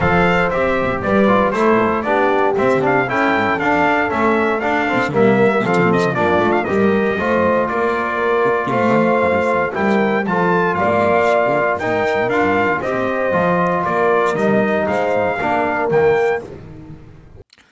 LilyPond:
<<
  \new Staff \with { instrumentName = "trumpet" } { \time 4/4 \tempo 4 = 117 f''4 e''4 d''4 c''4 | d''4 e''8 f''8 g''4 f''4 | e''4 f''4 e''4 f''8 dis''8 | d''8. f''16 dis''2 d''4~ |
d''4 f''2 g''4 | a''4 f''2 g''4 | f''4 dis''2 d''4 | dis''4 f''2 g''4 | }
  \new Staff \with { instrumentName = "horn" } { \time 4/4 c''2 b'4 a'4 | g'2 a'2~ | a'2 ais'4 a'4 | f'4 ais'4 c''4 ais'4~ |
ais'4 c''2 ais'4 | a'4 d''2 ais'4~ | ais'4 c''2 ais'4~ | ais'4 c''4 ais'2 | }
  \new Staff \with { instrumentName = "trombone" } { \time 4/4 a'4 g'4. f'8 e'4 | d'4 c'8 d'8 e'4 d'4 | cis'4 d'8 c'8 ais4 c'4 | d'4 g'4 f'2~ |
f'2. e'4 | f'2. dis'4 | f'4 g'4 f'2 | dis'2 d'4 ais4 | }
  \new Staff \with { instrumentName = "double bass" } { \time 4/4 f4 c'4 g4 a4 | b4 c'4 cis'4 d'4 | a4 d'4 g4 f4 | ais8 a8 g4 a4 ais4~ |
ais4 a2 g4 | f4 ais2 dis'4 | d'4 c'4 f4 ais4 | g4 gis4 ais4 dis4 | }
>>